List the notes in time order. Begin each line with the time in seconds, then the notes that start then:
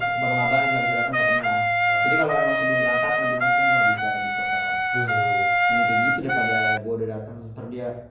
0.00 F5
1.12 D#5
1.43 F5
2.28 D#5
3.40 F5
3.97 F#5
5.07 F5
6.28 F#5